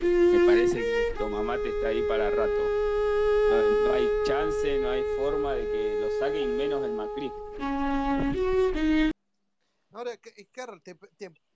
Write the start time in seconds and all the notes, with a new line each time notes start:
0.01 F4
0.76 A#4
1.15 G#4
7.59 C#4
8.34 F#4
8.74 D#4